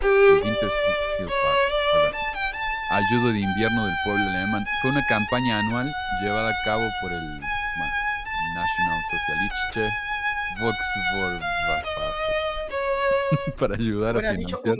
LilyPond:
\new Staff \with { instrumentName = "violin" } { \time 4/4 \tempo 4 = 142 g'4 d''2 cis''4 | d''4 a''8 g''8 a''2 | g''2. gis''4~ | gis''8 ais''4 fis''2~ fis''8~ |
fis''4. gis''2 a''8~ | a''4. gis''4 fis''8 gis''4~ | gis''4 fis''2 f''4 | dis''2 cis''2 | }